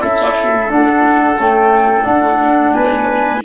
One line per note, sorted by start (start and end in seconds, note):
0.00 0.70 C#4
0.00 0.68 E4
0.00 2.73 A4
0.00 0.70 E5
0.69 1.37 D4
0.69 1.39 F#5
1.37 2.03 A3
1.37 2.05 C#4
1.37 2.05 G5
2.03 3.39 D4
2.03 2.74 D4
2.03 2.73 F#5
2.73 3.41 B3
2.73 3.41 B4
2.73 3.41 G#5